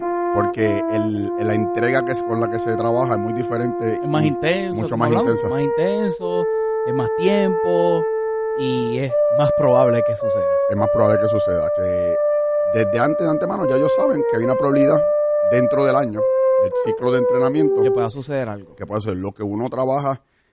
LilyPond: \new Staff \with { instrumentName = "horn" } { \time 4/4 \tempo 4 = 106 f'4 e'4 f'2~ | f'1~ | f'4 ais'2 a'4~ | a'1 |
d''2 cis''4 d''4~ | d''1 | c''4 ais'8 c''8 d''2~ | d''8 c''4 b'16 a'16 b'4 g'4 | }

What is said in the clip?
porque el, la entrega que con la que se trabaja es muy diferente. Es más intenso. Mucho más intensa. Más intenso, es más tiempo y es más probable que suceda. Es más probable que suceda. Que desde antes de antemano ya ellos saben que hay una probabilidad dentro del año, del ciclo de entrenamiento. Que pueda suceder algo. Que puede ser lo que uno trabaja